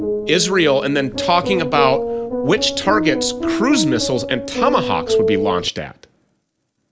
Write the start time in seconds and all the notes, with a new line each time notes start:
0.00 G#3
1.14 C#4
1.43 B3
1.74 A#3
2.30 B3
2.55 C#4
2.86 D#4
3.13 B3
3.40 E4
3.69 D#4
3.97 C#4
4.55 B3
5.06 A3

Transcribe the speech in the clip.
Israel, and then talking about which targets cruise missiles and tomahawks would be launched at.